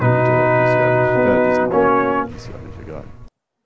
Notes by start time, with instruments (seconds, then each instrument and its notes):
0.00 tuba B2, trombone D#4, horn F#4, trumpet B4
1.15 tuba B3
1.71 tuba A#3, trombone C#4, trumpet C#5